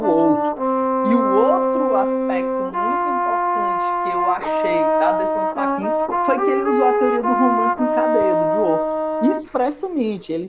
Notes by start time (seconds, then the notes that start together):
0.00 D4
0.56 C4
2.73 F4
4.44 D#4
5.55 C#4
5.81 D#4
6.11 F4
6.37 G4
6.64 G#4
7.22 F4
7.77 D#4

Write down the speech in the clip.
outro. E o outro aspecto muito importante que eu achei da decisão do Faquin foi que ele usou a teoria do romance em cadeia do Dworkin. Expressamente, ele